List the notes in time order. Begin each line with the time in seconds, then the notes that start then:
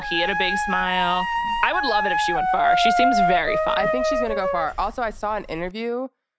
0.00 G#5
0.85 A#5
1.71 G#5
2.34 F#5
2.56 F5
3.43 D#5
4.26 C#5